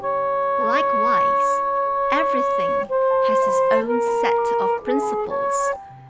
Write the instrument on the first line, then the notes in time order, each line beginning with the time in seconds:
saxophone
0.00 C#5
2.89 C5
3.84 A#4
4.81 G#4
5.27 C#5